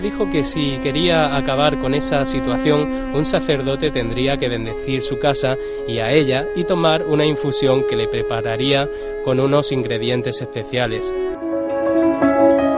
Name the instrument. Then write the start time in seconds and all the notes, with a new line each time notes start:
viola
0.00 C#4
0.50 C4
4.65 G#4
10.86 F#4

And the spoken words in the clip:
dijo que si quería acabar con esa situación, un sacerdote tendría que bendecir su casa y a ella y tomar una infusión que le prepararía con unos ingredientes especiales.